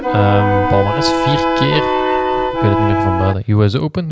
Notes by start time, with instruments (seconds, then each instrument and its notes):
0.00 bassoon B3, clarinet D#4, oboe B4, flute F#5
0.83 bassoon E4, clarinet E4, flute G#5
1.68 bassoon D#4, clarinet F#4, flute A5
2.51 clarinet E4, bassoon E4, flute G#5